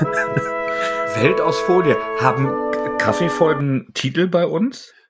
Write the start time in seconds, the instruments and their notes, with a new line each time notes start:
0.00 tuba G#3, trombone E4, horn B4, trumpet E5
1.24 tuba A3, trumpet C#5
1.83 horn A4
2.41 tuba B3, trombone D4, trumpet D5
3.02 horn G#4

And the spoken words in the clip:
Welt aus Folie. Haben Kaffeefolgen Titel bei uns?